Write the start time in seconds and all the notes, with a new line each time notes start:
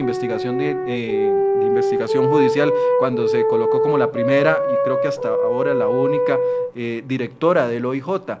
0.00 F#4
1.06 G4
2.05 A4
2.56 B4
3.10 A4
4.13 C#5
5.17 B4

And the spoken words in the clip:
investigación, eh, de, investigación judicial cuando se colocó como la primera y creo que hasta ahora la única eh, directora del OIJ.